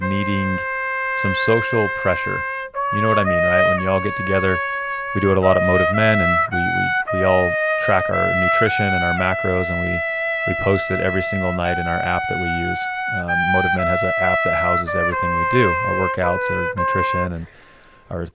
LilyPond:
\new Staff \with { instrumentName = "trumpet" } { \time 4/4 \tempo 4 = 111 c''1~ | c''4 cis''4 dis''4 cis''4~ | cis''2 dis''4 e''4 | fis''4 dis''2 e''4 |
fis''4 e''2.~ | e''4. fis''2~ fis''8~ | fis''8 g''4 e''2 d''8 | c''2 b'4 c''4 | }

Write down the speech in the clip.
needing some social pressure. You know what I mean, right? When you all get together we do it a lot at Motive Men, and we we we all track our nutrition and our macros, and we We post it every single night in our app that we use. Um, Motive Men has an app that houses everything we do, our workouts, our nutrition, and our